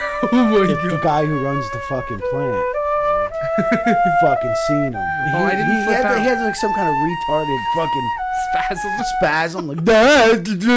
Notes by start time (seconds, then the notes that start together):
0.00 D5
1.09 C#5
2.20 B4
2.73 D5
3.30 E5
3.83 F5
4.35 E5
4.93 G5
6.57 A5
7.08 A#5
8.17 F#5
8.75 G#5
8.98 F#5